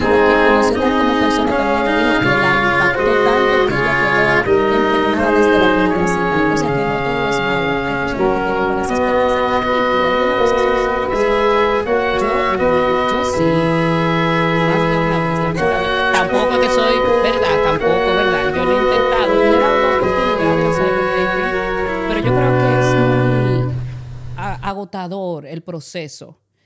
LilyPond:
<<
  \new Staff \with { instrumentName = "oboe" } { \time 4/4 \tempo 4 = 81 gis'4 dis''4 f''2 | dis''4 cis''4 dis''4 c''4 | cis''4 f''2 ais'4 | dis''2. e''4 |
fis''8 e''8 dis''4 e''2~ | e''4 fis''4 dis''4. e''8 | fis''4 dis''4 e''4 dis''8 cis''8~ | cis''2 b'2 | }
  \new Staff \with { instrumentName = "saxophone" } { \time 4/4 dis'4 gis'2 cis''4 | c''4 gis'4 ais'4 gis'4~ | gis'2. fis'4~ | fis'4 b'2. |
cis''4 b'2.~ | b'4 cis''4 b'2 | cis''4 b'2.~ | b'4 ais'4 fis'2 | }
  \new Staff \with { instrumentName = "cello" } { \time 4/4 c'4 dis'4 cis'8 dis'8 f'4 | fis'4 f'4 dis'2 | cis'1 | b4 fis'2 gis'4 |
fis'2 gis'2~ | gis'4 fis'2 gis'4 | fis'2 e'8 fis'8 gis'4 | fis'4. e'8 d'2 | }
  \new Staff \with { instrumentName = "tuba" } { \time 4/4 gis4 c'4 cis'4 cis4 | gis4 cis4 g4 gis8 fis8 | f8 dis8 cis2 fis4 | b2 ais4 gis4 |
ais4 b4 e2~ | e4 ais4 b4 ais8 gis8 | ais4 b8 ais8 gis4 fis8 e8 | fis2 b,2 | }
>>